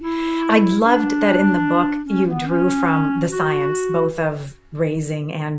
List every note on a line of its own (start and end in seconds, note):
0.00 0.82 E4
0.83 2.05 D4
2.05 2.26 C#4
2.27 2.46 B3
2.46 3.28 C#4
3.28 4.10 F#4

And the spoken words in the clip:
I loved that in the book you drew from the science, both of raising and